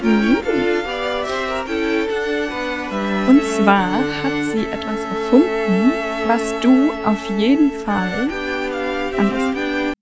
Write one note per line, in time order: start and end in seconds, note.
0.00 0.41 C#4
0.00 0.21 F4
0.00 0.21 A#4
0.00 0.42 G5
0.21 0.41 E4
0.21 0.31 C#5
0.32 0.42 A#4
0.42 0.84 D4
0.42 0.84 F4
0.42 0.86 A4
0.42 1.22 F5
0.84 1.26 B3
0.84 1.67 G4
0.84 1.28 D5
1.22 1.48 C5
1.22 1.63 E5
1.29 1.66 C4
1.48 1.68 A#4
1.66 2.07 C#4
1.66 2.07 E4
1.66 2.49 A4
1.66 2.07 G5
2.07 3.31 D4
2.07 2.51 D4
2.07 2.90 F#5
2.49 2.90 B3
2.49 3.32 B4
2.90 3.31 G3
2.90 3.73 E5
3.31 3.72 A3
3.31 3.73 C#4
3.31 8.28 A4
3.75 4.57 D3
3.75 4.56 D4
3.75 4.55 F#5
4.55 7.86 A3
4.55 7.87 C#4
4.55 7.86 E5
7.86 8.27 D4
7.86 9.12 D4
7.86 8.28 F#5
8.28 9.11 B3
8.28 9.93 G4
8.28 8.70 G5
8.72 9.12 F5
9.11 9.52 C4
9.11 9.55 C4
9.11 9.32 E5
9.34 9.54 F5
9.52 9.94 B3
9.52 9.94 D4
9.52 9.94 G5